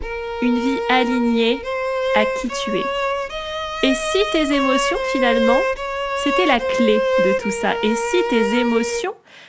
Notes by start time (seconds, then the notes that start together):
0.01 A#4
1.63 C5
2.48 C#5
3.29 D#5
4.52 C#5
4.93 C5
5.75 C#5
6.58 C5
7.39 A#4